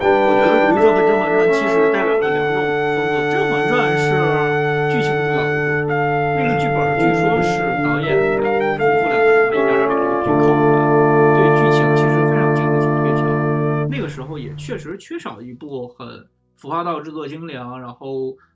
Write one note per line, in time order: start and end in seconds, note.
0.00 0.74 G3
0.00 1.46 D4
0.00 0.74 B4
0.00 0.73 G5
0.75 2.21 A3
0.75 8.04 A4
0.75 2.21 E5
1.46 2.19 C#4
2.19 6.96 D3
2.19 9.50 D4
2.19 5.87 F#5
5.88 8.02 F5
6.97 7.33 E3
7.35 7.70 F3
7.70 8.07 D3
8.02 8.78 G3
8.02 8.77 A#4
8.02 8.38 E5
8.44 8.60 F5
8.60 8.78 G5
8.78 10.24 A3
8.78 9.52 A4
8.78 9.51 F5
9.51 10.24 C#4
9.51 9.87 G4
9.51 9.88 E5
9.87 13.90 F4
9.87 13.91 D5
10.24 13.91 D3
10.24 13.90 A3